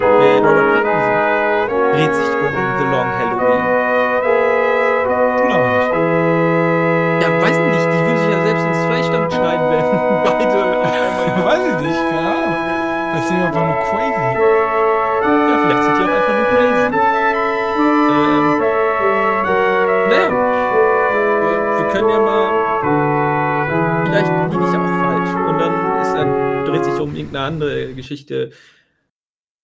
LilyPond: <<
  \new Staff \with { instrumentName = "trumpet" } { \time 4/4 \tempo 4 = 71 gis'8 ais'8 b'4 cis''2 | dis''4 e''4 dis''4 e''4~ | e''2. fis''4~ | fis''2 gis''2 |
e''2 fis''4 gis''4 | a''8 b''4. e''4 fis''8 e''8 | d''2 cis''4 b'4~ | b'4 cis''4 a'4 gis'4 | }
  \new Staff \with { instrumentName = "saxophone" } { \time 4/4 dis'4 gis'4 fis'8 gis'8 ais'4 | b'1~ | b'1~ | b'1 |
a'4 cis''4 d''2 | a'16 e''8. d''4 cis''2 | b'2 a'2 | gis'8 fis'8 gis'4. fis'4 f'8 | }
  \new Staff \with { instrumentName = "trombone" } { \time 4/4 b8 cis'8 dis'4 cis'4 fis'4~ | fis'4 gis'4 fis'4 gis'4~ | gis'2. dis'4~ | dis'2 e'2~ |
e'4 a'2 b'4 | a'2. ais'4 | fis'4 e'2 fis'4 | e'8 d'8 cis'2. | }
  \new Staff \with { instrumentName = "tuba" } { \time 4/4 gis2 ais4 fis4 | b4 ais4 b4 e4~ | e2. b4~ | b2 e'2 |
cis'4 a4 d'4 cis'8 b8 | cis'4 d'4 a8 g8 fis4 | b8 a8 gis4 a4 d4 | e4 f4 fis4 cis4 | }
>>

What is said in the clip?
mit Robert Pattinson, dreht sich um The Long Halloween. Tut aber nicht. Ja, weiß nicht, die würden sich ja selbst ins Fleisch damit schneiden, wenn beide auf einmal. weiß ich nicht, keine Ahnung. Vielleicht sind die einfach nur crazy. Ja, vielleicht sind die auch einfach nur crazy. Ähm. Naja, wir, wir können ja mal. Vielleicht liege ich ja auch falsch. Und dann ist er, dreht sich um irgendeine andere Geschichte.